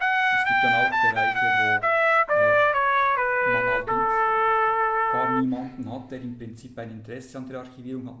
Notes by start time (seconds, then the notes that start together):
0.00 F#5
0.45 G5
0.91 A5
1.15 G5
1.35 F#5
1.81 E5
2.28 D5
2.73 C#5
3.16 B4
3.87 A4